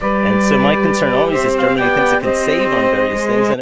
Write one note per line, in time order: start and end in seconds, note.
0.00 1.34 G3
0.00 3.12 G4
0.00 1.31 B4
0.00 1.29 D5
1.30 1.78 C4
1.30 1.76 C5
1.30 1.52 E5
1.57 1.77 F5
1.77 2.20 B3
1.77 2.23 D5
1.77 2.21 G5
2.20 3.09 C4
2.20 3.54 C5
2.20 3.54 D#5
3.12 3.54 G#3
3.12 3.54 G#4